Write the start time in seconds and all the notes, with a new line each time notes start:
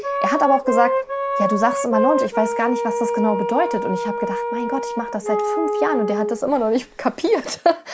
0.00 C#5
0.63 C5
1.06 C#5
1.88 C5
2.31 A#4
5.21 G#4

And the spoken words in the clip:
Er hat aber auch gesagt, ja, du sagst immer Launch, ich weiß gar nicht, was das genau bedeutet. Und ich habe gedacht, mein Gott, ich mache das seit fünf Jahren und der hat das immer noch nicht kapiert.